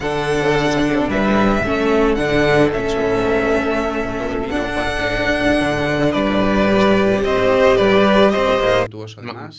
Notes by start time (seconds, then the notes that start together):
0.00 D3 D4 A4 F#5
1.08 G3 B4 E5
1.63 A3 C#4 A4
2.15 D3 D4 F#5
2.71 A3 C#4 E5
4.49 D4 F#5
5.61 D3
6.11 G3 B4 D5
6.68 G4
7.22 C4 C5 D#5
7.77 G3 B4 D5
8.30 C5 D#5
8.36 C4
8.59 A#3